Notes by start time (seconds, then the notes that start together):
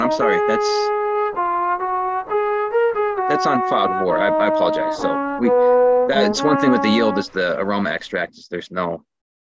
0.00 D#4
0.19 G#4
1.35 F4
1.80 F#4
2.29 G#4
2.71 A#4
2.94 G#4
3.17 F#4
4.07 D#4
5.00 C#4
5.42 B3
6.14 G#3
6.35 C#4